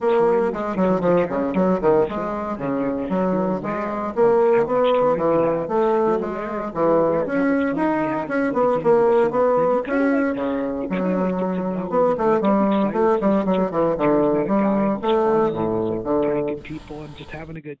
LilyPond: \new Staff \with { instrumentName = "bassoon" } { \time 4/4 \tempo 4 = 116 ais4 gis8 fis8 f8 cis8 fis8 dis8 | gis4 cis4 fis4 gis4 | ais4 b4 e4 a4 | gis4 e4 cis'4 dis'4 |
cis'8 b8 ais4 b4 cis'4 | cis4 fis2 b8 a8 | g4 a8 g8 fis8 e8 d4 | g4 a4 a,4 d4 | }